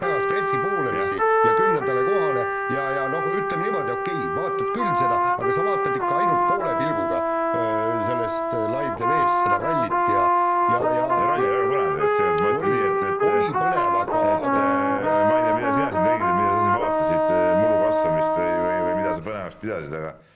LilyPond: \new Staff \with { instrumentName = "trombone" } { \time 4/4 \tempo 4 = 100 g'2 a'4 g'4~ | g'1 | f'4 g'4 f'4 e'4~ | e'2. f'4 |
e'8 f'4. dis'8 f'8 g'4 | gis'4 g'4 gis'8 fis'8 f'8 dis'8 | cis'4 dis'4 cis'8 dis'8 f'4 | dis'1 | }